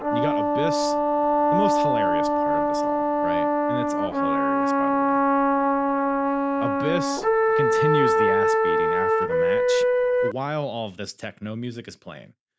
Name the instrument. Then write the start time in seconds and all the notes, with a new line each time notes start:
trombone
0.00 D4
4.11 C#4
7.22 A4
9.29 B4